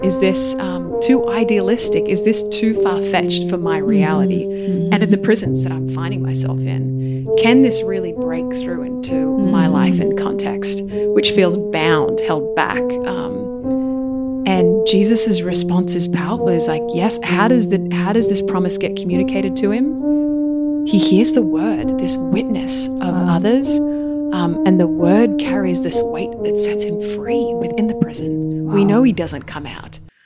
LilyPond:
\new Staff \with { instrumentName = "tuba" } { \time 4/4 \tempo 4 = 66 c'4 ais4 gis4 g8 f8 | g2 c2 | a4 b4 c'4 g4 | gis4 a4 b4 c'4 |
a4 f4 ais4 f4 | g4 c'4 d'4 dis'4 | c'2 d'4 dis'8 d'8 | c'8 ais8 gis4 ais4 dis4 | }